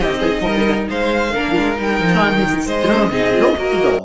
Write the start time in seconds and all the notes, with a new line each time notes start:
0.00 C4 D#4 G4 D#5
0.19 G#4
0.43 G3 A#4
0.89 G#3 C5 F5
1.33 A#3 D4 A#4
1.56 G#3
1.75 G3 D#4
1.82 G5
1.99 F3
2.22 D#3
2.65 G#3 C5 D#5
2.92 C#4
3.10 C4 D#4 G#4
3.32 F4
3.56 A#3 F#4 A#4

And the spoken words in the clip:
ens, det har ju påpekats, eh, vi, vi klarar inte ens ett strömavbrott idag.